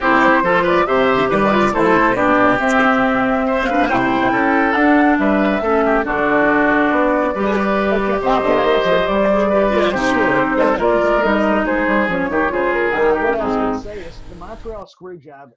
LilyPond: <<
  \new Staff \with { instrumentName = "flute" } { \time 4/4 \tempo 4 = 139 c''4. d''8 e''4 d''4 | c''4 d''4 e''2~ | e''8 f''8 g''2 fis''4 | e''2 d''2~ |
d''2. dis''4~ | dis''4 d''2 c''4~ | c''4 d''4 dis''4 c''4 | cis''4 c''8 ais'4. gis'4 | }
  \new Staff \with { instrumentName = "oboe" } { \time 4/4 g'4 a'8 b'8 c''4 b'4 | a'4 g'2. | c''8 b'8 c''4 a'2 | b'4 a'8 g'8 fis'2~ |
fis'4 b'2 c''4~ | c''2 b'4 g'4~ | g'8 a'8 ais'2 gis'4~ | gis'8 g'8 gis'4. g'8 dis'4 | }
  \new Staff \with { instrumentName = "clarinet" } { \time 4/4 e'4 f'4 g'4. f'8 | e'4 d'4 c'2~ | c'8 d'8 e'2 d'4~ | d'4 cis'4 d'2~ |
d'4 g'2.~ | g'4. gis'8 g'8 f'8 dis'4~ | dis'4 f'4 dis'2 | cis'8 dis'8 f'4 dis'8. cis'16 c'4 | }
  \new Staff \with { instrumentName = "bassoon" } { \time 4/4 c'4 f4 c4 g4 | a4 b4 c'2~ | c'4 c4 cis'4 d'4 | g4 a4 d2 |
b4 g2 c8 d8 | dis8 f8 g2 c4 | c'4 ais8 gis8 g4 gis8 g8 | f8 dis8 cis4 dis4 gis,4 | }
>>